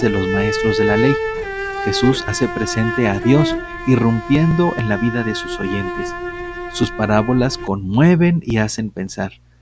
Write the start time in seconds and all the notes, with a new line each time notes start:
0.00 A4
1.42 G4
2.15 F4
3.22 E4
3.57 F4